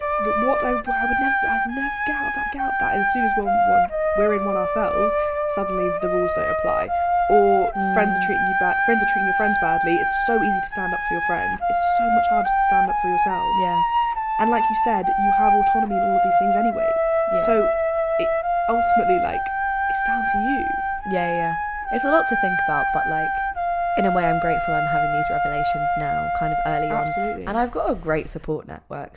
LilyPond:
\new Staff \with { instrumentName = "flute" } { \time 4/4 \tempo 4 = 70 d''4 g''4 gis''4 g''4 | f''8 dis''8 d''2 dis''4 | f''4 g''2.~ | g''8 gis''4 f''4 g''8 gis''8 ais''8~ |
ais''8 a''4 g''4 f''4 e''8~ | e''4. f''4 g''4.~ | g''8 gis''4 g''2 f''8~ | f''1 | }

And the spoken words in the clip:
what? I, I would never, I'd never get out of that, get out of that." And as soon as one, one we're in one ourselves, suddenly the rules don't apply. Or friends are mm. treating you bad. Friends are treating your friends badly. It's so easy to stand up for your friends. It's so much harder to stand up for yourself. Yeah. And like you said, you have autonomy in all of these things anyway. Yeah. So it ultimately like it's down to you. Yeah, yeah. It's a lot to think about, but like, in a way, I'm grateful I'm having these revelations now, kind of early Absolutely. on. And I've got a great support network.